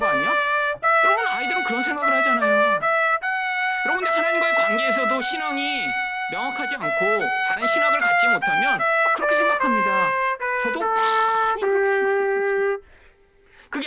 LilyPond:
\new Staff \with { instrumentName = "trumpet" } { \time 4/4 \tempo 4 = 150 d''2 e''4 fis''4~ | fis''4 e''4 d''4 e''4 | fis''2 e''2~ | e''4 fis''2.~ |
fis''4 e''4 fis''4 e''4 | f''4 g''4 e''4 d''4 | c''2 b'4 a'4~ | a'4 g'2. | }